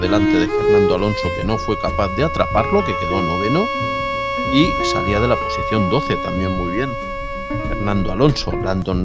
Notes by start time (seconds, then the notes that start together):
0.03 D#4
0.48 G#4
0.98 C5
1.49 C#5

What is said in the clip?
delante de Fernando Alonso que no fue capaz de atraparlo, que quedó noveno. Y salía de la posición 12 también muy bien. Fernando Alonso, Landon